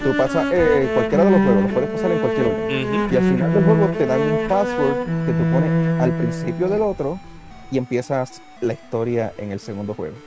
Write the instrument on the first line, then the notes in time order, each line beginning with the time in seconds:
cello
0.00 D4
0.27 C#4
0.56 B3
0.82 A3
1.12 G3
1.70 A3
2.81 G#3
3.10 F#3
3.40 E3
3.93 A3
4.49 B3
5.06 E3